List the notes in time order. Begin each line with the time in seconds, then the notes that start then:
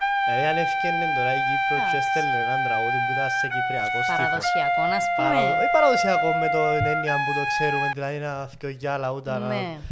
0.00 G5
3.50 F#5
4.42 F5
7.05 G#5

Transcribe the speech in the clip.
Δηλαδή αν έφυγαινε τώρα η Κύπρος και Εντάξει. έστελνε έναν τραγούδι που ήταν σε κυπριακό στίχο. Παραδοσιακό, να πούμε. Παραδο... Όχι παραδοσιακό με την έννοια που το ξέρουμε, δηλαδή να φύγει για λαούτα, να, Ναι.